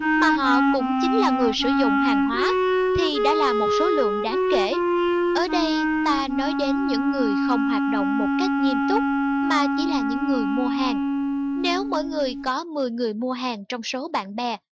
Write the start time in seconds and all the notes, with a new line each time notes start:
0.00 D#4
0.39 C#4
0.77 C4
1.58 C#4
2.32 F#4
3.11 G#4
4.28 F#4
4.69 F4
5.44 D#4
6.25 C#4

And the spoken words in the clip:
mà họ cũng chính là người sử dụng hàng hóa, thì đã là một số lượng đáng kể. Ở đây ta nói đến những người không hoạt động một cách nghiêm túc, mà chỉ là những người mua hàng. Nếu mỗi người có 10 người mua hàng trong số bạn bè,